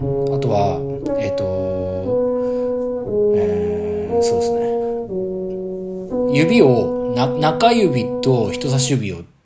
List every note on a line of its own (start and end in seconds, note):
0.00 1.01 C#3
1.04 2.04 C#4
2.04 3.06 B3
3.06 4.08 G#3
4.09 5.08 A#3
5.08 6.10 F#3
6.11 8.90 B3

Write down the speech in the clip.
あとはえっ、とえー、そうですね指をな中指と人差し指を